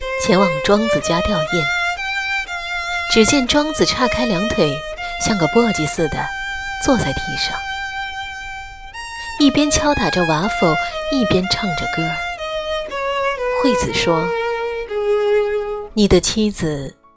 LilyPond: \new Staff \with { instrumentName = "violin" } { \time 4/4 \tempo 4 = 121 c''4. d''8 dis''4 f''4 | g''4 f''2 dis''4~ | dis''2 f''2 | g''1~ |
g''2 ais''4 dis''4 | gis''4 f''4 dis''4 f''4~ | f''4 dis''4 cis''4 b'4 | ais'2 gis'2 | }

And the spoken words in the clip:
前往庄子家吊唁。只见庄子叉开两腿，像个簸箕似的坐在地上，一边敲打着瓦否，一边唱着歌儿。惠子说：“你的妻子。”